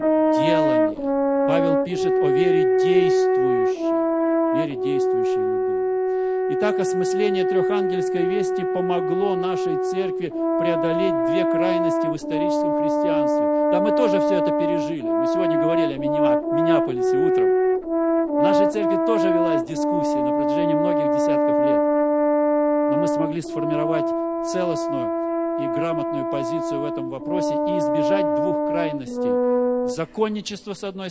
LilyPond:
\new Staff \with { instrumentName = "horn" } { \time 4/4 \tempo 4 = 64 dis'4 cis'4 fis'2 | e'4 fis'2.~ | fis'2. e'4~ | e'4 d'2. |
e'4 d'8 e'8 fis'4 e'8 d'8 | e'4 d'2.~ | d'4 e'2.~ | e'4 d'2 b4 | }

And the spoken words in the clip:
делание. Павел пишет о вере действующей, вере действующей любовью. Итак, осмысление трехангельской вести помогло нашей церкви преодолеть две крайности в историческом христианстве. Да, мы тоже все это пережили. Мы сегодня говорили о Миннеаполисе утром. В нашей церкви тоже велась дискуссия на протяжении многих десятков лет. Но мы смогли сформировать целостную и грамотную позицию в этом вопросе и избежать двух крайностей. Законничество, с одной